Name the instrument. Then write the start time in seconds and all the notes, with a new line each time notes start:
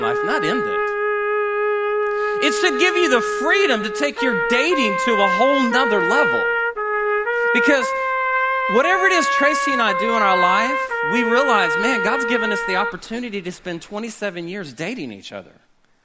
trumpet
0.00 G#4
4.17 A#4
4.70 C5
5.70 A#4
6.76 G#4
7.25 A#4
7.80 C5
8.82 C#5
9.86 C5
10.89 A#4